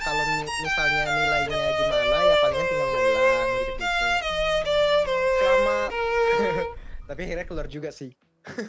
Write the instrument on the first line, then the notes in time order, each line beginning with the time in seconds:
violin
0.00 A5
0.46 A#5
0.64 G5
1.05 F5
1.50 D#5
1.91 D5
2.52 C5
3.80 F5
4.21 D#5
4.65 D5
5.05 C5
5.89 A#4